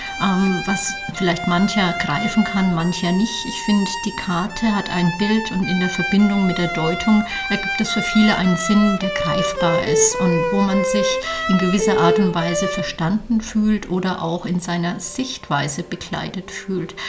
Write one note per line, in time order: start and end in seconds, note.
0.00 1.12 G5
1.14 2.79 F5
2.79 4.47 A#5
4.49 5.62 A5
5.62 6.18 G5
6.18 7.29 F5
7.29 7.84 G5
7.84 8.40 F5
8.43 8.99 E5
9.00 9.55 D5
9.55 9.83 C5
9.85 10.10 A4
10.10 10.66 B4
10.68 11.23 C5
11.23 11.78 E5
11.78 12.34 A4
12.38 12.94 D5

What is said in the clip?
ähm, was vielleicht mancher greifen kann, mancher nicht. Ich finde, die Karte hat ein Bild und in der Verbindung mit der Deutung ergibt es für viele einen Sinn, der greifbar ist und wo man sich in gewisser Art und Weise verstanden fühlt oder auch in seiner Sichtweise begleitet fühlt.